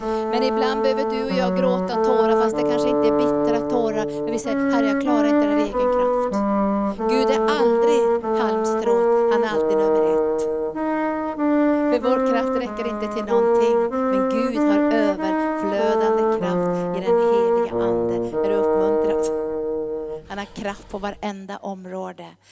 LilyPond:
\new Staff \with { instrumentName = "bassoon" } { \time 4/4 \tempo 4 = 95 a2 fis4 a4 | d2. cis'4 | d'4 b4 g4 a4 | ais4 a4 ais4 dis4~ |
dis4 dis'4 d'4 c'4 | gis4 ais4 c'4 d'4 | dis'4 a4 f4 ais4 | ais,4 dis2. | }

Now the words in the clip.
Men ibland behöver du och jag gråta tårar, fast det kanske inte är bittra tårar. Men vi säger, Herre jag klarar inte det här egen kraft. Gud är aldrig halmstråt, han är alltid nummer ett. För vår kraft räcker inte till någonting. Men Gud har överflödande kraft i den heliga Ande. Är du uppmuntrad? Han har kraft på varenda område.